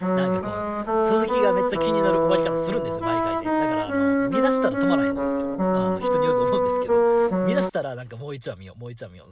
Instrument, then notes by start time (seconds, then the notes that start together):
bassoon
0.00 F#3
0.42 G#3
0.86 A3
1.27 B3
1.73 E3
3.00 E4
3.43 D#4
3.87 C#4
4.30 C4
4.71 C#4
5.14 C#3
5.57 F#3
5.99 B3
6.87 A#3
7.30 F#3